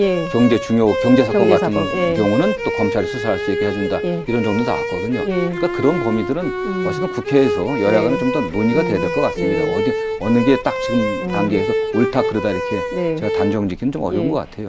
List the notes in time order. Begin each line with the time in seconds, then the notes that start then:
0.01 C#5
0.86 C5
1.28 G#4
1.71 C#5
2.15 C5
2.57 A#4
2.97 G#4
4.26 A#4
5.12 G#4
5.30 F#4
5.51 F4
6.40 F#4
7.24 G#4
7.66 A#4
8.08 B4
8.52 A#4
8.94 B4
9.35 A4
10.21 B4
10.63 C5
11.28 B4
11.50 A4
11.92 G4
12.16 A4
12.34 B4
13.21 A4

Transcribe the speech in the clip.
예. 경제 중요 경제 사건 같은 예. 경우는 또 검찰이 수사할 수 있게 해준다 예. 이런 정도 나왔거든요. 예. 그러니까 그런 범위들은 음. 어쨌든 국회에서 여야간은 네. 좀더 논의가 돼야 될것 음. 같습니다. 네. 어디 어느 게딱 지금 음. 단계에서 옳다 그러다 이렇게 네. 제가 단정 짓기는 좀 어려운 예. 것 같아요.